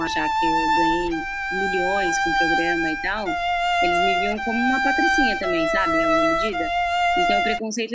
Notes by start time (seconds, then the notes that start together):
0.00 A5
1.11 G5
3.25 F5
4.37 G5
5.42 E5
6.52 F5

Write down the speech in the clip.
achar que eu ganhei milhões com o programa e tal, eles me viam como uma patricinha também, sabe, em alguma medida. Então, o preconceito